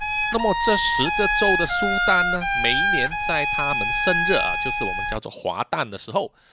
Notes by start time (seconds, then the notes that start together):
0.00 G#5
0.38 A#5
1.04 G#5
1.68 F5
2.40 G5
3.10 G#5